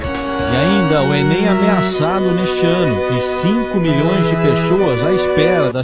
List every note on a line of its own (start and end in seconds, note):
0.00 0.98 A#3
0.00 0.98 C#4
0.00 0.95 C#5
0.00 1.46 F#5
0.95 1.92 F#3
0.95 3.84 F#4
0.95 1.90 A#4
1.47 1.91 E5
1.91 3.83 B3
1.91 5.71 B4
1.91 3.82 D#5
3.83 4.77 E3
3.83 4.78 G#4
3.83 4.78 E5
4.77 5.71 B3
4.77 5.71 F#4
4.77 5.71 D5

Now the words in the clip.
E ainda o Enem ameaçado neste ano e 5 milhões de pessoas à espera da